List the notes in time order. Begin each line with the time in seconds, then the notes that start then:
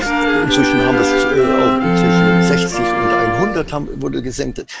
0.00 A#3 D4 A#4 F5
0.27 G#4
0.47 B3 G4 G5
0.91 F5
1.36 C4 E5
1.79 F3 A4 F5
2.70 A#3 F4 D5